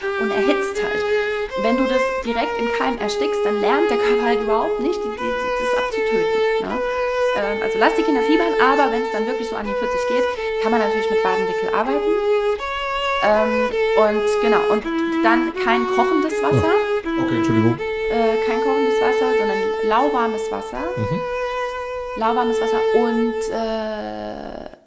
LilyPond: \new Staff \with { instrumentName = "violin" } { \time 4/4 \tempo 4 = 81 g'4 gis'4 c''4 ais'4 | gis'2. b'4 | a'4 b'4 a'2~ | a'4 b'4 a'2 |
gis'4 cis''4 b'8 a'8 gis'4 | e'4 fis'4 gis'4 e'4 | a'1 | b'2 a'2 | }